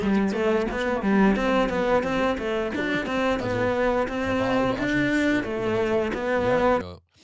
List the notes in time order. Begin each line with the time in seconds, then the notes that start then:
0.01 G3
0.32 A3
0.71 B3
1.02 G3
1.35 C4
1.69 B3
2.03 C4
2.38 A3
2.75 D4
3.06 C4
3.39 B3
4.08 C4
4.78 D4
5.43 A3
6.13 B3